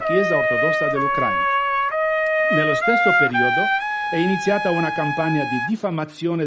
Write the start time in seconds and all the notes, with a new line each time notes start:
0.00 D#5
0.95 C#5
1.90 D#5
2.81 F5
3.32 G5
3.79 G#5